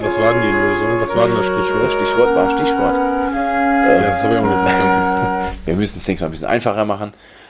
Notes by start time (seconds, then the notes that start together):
0.00 C#3 F4 G#4 C#5
1.08 F#3 F#4 A#4
1.67 G#3
2.20 A#3 C#4 F#5
2.74 B3
3.31 C#4 G#4 F5
4.40 F#3 A#4 F#5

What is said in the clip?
Was war denn die Lösung? Was war denn das Stichwort? Das Stichwort war Stichwort. ja, das habe ich auch nicht verstanden. Wir müssen es nächstes Mal ein bisschen einfacher machen.